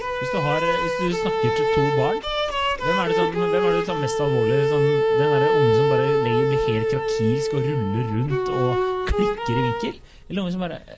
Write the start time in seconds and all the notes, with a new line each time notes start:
0.00 B4
1.11 A4
2.22 D5
2.50 C#5
2.78 B4
3.05 A4
3.34 G#4
3.87 A4
8.29 F#4
9.11 G#4
9.37 A#4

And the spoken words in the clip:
hvis du, har, hvis du snakker til to barn, hvem er det, som, hvem er det du tar mest alvorlig? Sånn, den derre ungen som bare legger, blir helt krakilsk og ruller rundt og klikker i vinkel? Eller ungen som bare,